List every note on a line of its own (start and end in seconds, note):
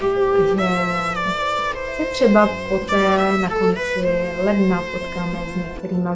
0.00 0.58 G4
0.58 1.15 E5
1.15 1.72 D5
1.74 2.88 C5
2.88 3.17 D5
3.18 3.46 E5
3.49 3.75 A4
3.75 4.04 B4
4.04 5.77 C5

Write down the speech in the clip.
a že se třeba poté na konci ledna potkáme s některýma